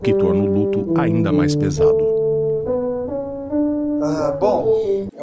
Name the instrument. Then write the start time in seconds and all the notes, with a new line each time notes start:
tuba
0.01 G3
0.86 E3
1.28 D3
1.76 A3
2.66 B3
3.07 C#4
3.50 D4
4.19 C#4
4.41 B3
4.62 A3
4.83 G3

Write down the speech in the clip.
que torna o luto ainda mais pesado. Ah, bom, é